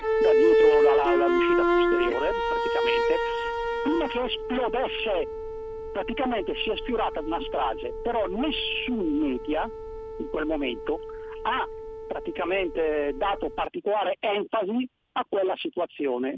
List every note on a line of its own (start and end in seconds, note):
0.00 1.05 A4
1.05 2.10 F4
2.12 4.22 A#4
4.22 13.67 A4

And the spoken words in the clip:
da dietro dall'uscita posteriore praticamente, prima che esplodesse, praticamente si è sfiorata una strage, però nessun media in quel momento ha praticamente dato particolare enfasi a quella situazione.